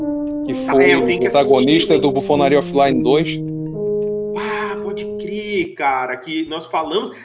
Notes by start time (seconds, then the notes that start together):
0.00 D4
0.46 C4
0.96 A#3
1.40 G#3
1.87 G3
2.34 F3
2.86 D#3
3.72 G#3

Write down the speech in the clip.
que foi é, eu o tenho que protagonista assistir, do Bufonaria Offline 2. Ah, pode crer, cara, que nós falamos.